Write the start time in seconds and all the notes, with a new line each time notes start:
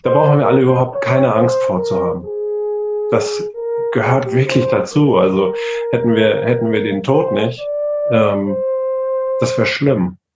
0.04 C5
0.41 A#4
0.66 C5
0.91 C#5
1.32 C5
1.75 A#4
2.23 G#4
3.54 A#4
3.99 G#4
4.22 G4
4.45 C5
4.91 A#4
7.09 C5
7.57 D5
8.45 C5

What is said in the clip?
da brauchen wir alle überhaupt keine Angst vorzuhaben. Das gehört wirklich dazu. Also hätten wir, hätten wir den Tod nicht, ähm, das wäre schlimm.